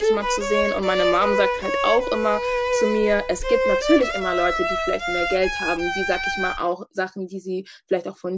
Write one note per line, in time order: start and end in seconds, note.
0.00 0.20 A4
0.21 0.40 B4
0.40 0.80 C#5
0.83 1.19 D5
1.19 1.59 B4
1.62 1.99 C#5
1.99 3.39 B4
3.42 3.81 C5
3.81 4.01 D5
4.02 4.10 E5
4.10 4.20 F5
4.20 4.99 E5
4.99 5.39 F5
5.42 5.78 G#5
5.78 6.58 G5